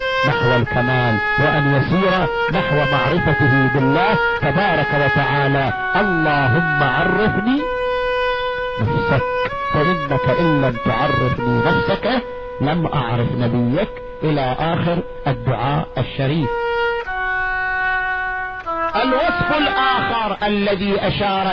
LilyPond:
\new Staff \with { instrumentName = "oboe" } { \time 4/4 \tempo 4 = 95 c''8 ais'8 gis'2 cis''8 ais'8 | c''4 gis'4 ais'4 gis'4~ | gis'4 fis'2. | b'2 ais'8 b'8 cis''4 |
b'4 cis''4 ais'4 b'4~ | b'1~ | b'2 ais'4 fis'4~ | fis'4. e'8 dis'8 f'8 g'4 | }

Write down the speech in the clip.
نحو الكمال وأن يسير نحو معرفته بالله تبارك وتعالى. اللهم عرفني نفسك. فإنك إن لم تعرفني نفسك لم أعرف نبيك إلى آخر الدعاء الشريف. الوصف الآخر الذي أشار